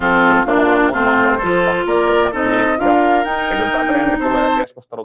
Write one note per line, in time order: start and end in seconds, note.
0.00 0.44 F3
0.00 0.45 C4
0.00 0.46 F4
0.00 0.44 A4
0.44 0.92 A#3
0.44 0.92 D4
0.44 0.91 F4
0.92 1.40 A3
0.92 1.39 C4
0.92 1.38 F4
0.92 1.87 C5
1.38 1.85 F3
1.38 2.32 F4
1.38 1.84 A4
1.85 2.32 A#3
1.85 2.31 A#4
1.85 2.34 D5
2.31 2.79 C4
2.31 2.77 D#4
2.31 2.78 A4
2.31 2.79 D#5
2.77 3.24 D4
2.77 3.24 F4
2.77 4.19 A#4
2.77 3.24 F5
3.24 3.83 D#4
3.24 4.64 D#4
3.24 4.17 G5
3.87 4.19 D4
4.19 4.64 C4
4.19 4.64 C5
4.19 4.64 A5